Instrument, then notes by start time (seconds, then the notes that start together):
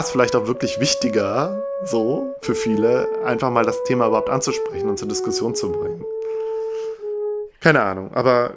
horn
0.00 B4
0.52 C#5
2.42 A4
3.44 B4
4.45 A4
4.71 G4
4.96 F#4
5.46 G#4
5.99 A4
6.98 G#4